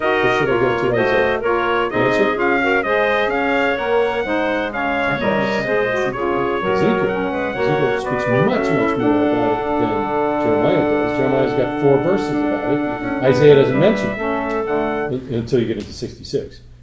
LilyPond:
<<
  \new Staff \with { instrumentName = "trumpet" } { \time 4/4 \tempo 4 = 127 dis''4 cis''4 dis''4 cis''4 | dis''4 f''4 dis''4 f''4 | fis''2 f''4 dis''4~ | dis''4 cis''2 fis''4~ |
fis''4 d''4 e''4 fis''4~ | fis''1~ | fis''1~ | fis''4 e''2 fis''4 | }
  \new Staff \with { instrumentName = "clarinet" } { \time 4/4 ais'2 c''4 ais'4 | gis'4. ais'8 c''4 cis''4~ | cis''4 c''4 cis''2 | c''4 gis'4 ais'4. b'8 |
cis''4 b'4 a'2~ | a'1~ | a'1 | b'2 a'2 | }
  \new Staff \with { instrumentName = "saxophone" } { \time 4/4 fis'4 f'4 fis'4 f'4 | dis'4 f'8 fis'8 gis'2 | ais'4 dis'4 cis'4 ais'4 | gis'8 fis'8 f'4 fis'4 cis'4 |
fis'4. g'8 fis'8 e'8 d'4~ | d'1~ | d'1~ | d'2 cis'4 a4 | }
  \new Staff \with { instrumentName = "bassoon" } { \time 4/4 dis'4 ais4 a4 ais4 | c'4 cis'4 gis4 cis'4 | ais4 gis2 g4 | gis4 cis4 fis4. gis8 |
ais4 b4 cis'4 d'4~ | d'4 d2.~ | d2 d'4. cis'8 | b8 a8 g4 a4 d4 | }
>>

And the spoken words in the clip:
or should I go to Isaiah? Answer: Yes. Definitely Yes. Jeremiah and Ezekiel. Ezekiel. Ezekiel speaks much, much more about it than Jeremiah does. Jeremiah's got four verses about it. Mhm. Isaiah doesn't mention it until you get into 66.